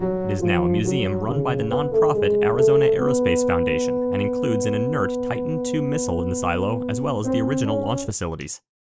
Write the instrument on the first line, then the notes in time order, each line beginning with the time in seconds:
tuba
0.00 F#3
0.41 F3
0.85 F#3
1.29 C#3
1.70 B3
1.91 A3
2.12 G#3
2.56 A3
2.97 B3
7.24 C4
7.65 C#4